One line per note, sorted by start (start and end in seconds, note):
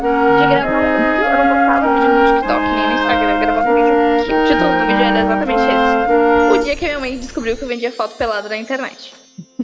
0.00 0.61 A#3
0.00 0.62 C#4
0.00 0.60 A#4
0.00 0.61 F#5
0.60 1.20 C4
0.60 1.23 D#4
0.60 1.81 G#4
0.60 1.22 D#5
1.20 1.80 C#4
1.20 2.42 C#4
1.20 1.82 F5
1.82 2.43 A#3
1.82 2.41 A#4
1.82 2.42 G5
2.41 3.65 G#3
2.41 3.63 D#4
2.41 3.62 C5
2.41 3.02 G#5
3.03 4.24 F5
3.64 4.26 A#3
3.64 4.25 D4
3.64 5.46 A#4
4.25 4.56 D#3
4.25 5.46 D#4
4.25 5.44 G5
4.57 4.85 F3
4.85 5.46 G3
5.44 6.06 A3
5.44 6.05 C4
5.44 6.08 C5
5.44 6.66 F5
6.05 6.67 A#3
6.05 6.66 D4
6.05 6.69 A#4